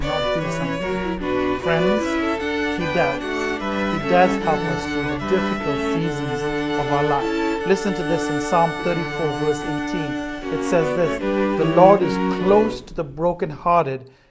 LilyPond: <<
  \new Staff \with { instrumentName = "violin" } { \time 4/4 \tempo 4 = 150 d''4 cis''2 b'4 | d''4 e''4 fis''4 g''4 | fis''4 e''2 fis''4~ | fis''4 e''2 fis''4~ |
fis''2 a''4 fis''4~ | fis''1~ | fis''2. d''8 cis''8 | b'4 cis''4 ais'4 b'4 | }
  \new Staff \with { instrumentName = "violin" } { \time 4/4 cis''8 b'4. ais'4 fis'4 | b'4. a'4. b'4 | fis'4 b'4 a'2~ | a'8 b'16 cis''16 b'4 a'2~ |
a'1~ | a'1~ | a'2 fis'2 | g'2 fis'2 | }
  \new Staff \with { instrumentName = "viola" } { \time 4/4 d'8 fis'8 g'8 cis'8 fis'8 e'8 d'4 | fis'4 e'4 d'2~ | d'2 cis'4 d'4~ | d'2 cis'4 d'4~ |
d'2 e'4 d'4~ | d'1~ | d'2 cis'4 b8 cis'8 | d'4 e'4 cis'4 d'4 | }
  \new Staff \with { instrumentName = "cello" } { \time 4/4 b4 e4 fis4 b,4 | b4 cis'4 d'4 b4 | a4 g4 a8 g8 fis8 e8 | d4 g4 a4 d4~ |
d4 d'4 cis'4 d'4~ | d'2 d2 | d'2 ais4 b8 a8 | g4 e4 fis4 b,4 | }
>>